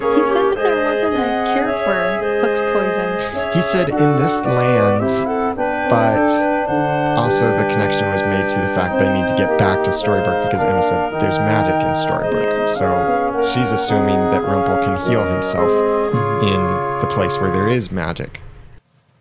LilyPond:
<<
  \new Staff \with { instrumentName = "flute" } { \time 4/4 \tempo 4 = 108 cis''4 dis''4 fis''4 e''4 | dis''2 e''4 fis''4 | d''4 e''8 fis''8 g''2 | fis''4 g''2.~ |
g''2 f''2 | g''2 dis''4 f''4 | fis''2 f''4 dis''4~ | dis''4 cis''2. | }
  \new Staff \with { instrumentName = "clarinet" } { \time 4/4 gis'8 g'8 c''4 dis''4 cis''4 | c''2 cis''4 a'4 | b'4 g'8 a'8 b'4 a'8 b'8 | c''4 b'2. |
c''4 g'4 c''4 ais'4~ | ais'2 c''4 gis'4 | ais'4 gis'2 ais'4 | gis'1 | }
  \new Staff \with { instrumentName = "trombone" } { \time 4/4 cis'4 gis'2.~ | gis'2. fis'4~ | fis'4 e'4 d'2~ | d'1 |
dis'2. d'4 | dis'2. cis'4~ | cis'4 dis'4 cis'2 | c'4 f'2. | }
  \new Staff \with { instrumentName = "tuba" } { \time 4/4 ais4 gis4 c'4 cis'4 | gis2 cis'4 d'4 | b4 c'4 b8 c'8 d'4 | d4 g2. |
c'4 ais4 gis4 ais4 | dis2 gis4 cis'8 b8 | ais4 c'4 cis'4 fis4 | gis4 cis2. | }
>>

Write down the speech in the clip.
he said that there wasn't a cure for Hook's poison. He said in this land, but also the connection was made to the fact they need to get back to Storybrooke because Emma said there's magic in Storybrooke. Yeah. So she's assuming that Rumple can heal himself mm-hmm. in the place where there is magic.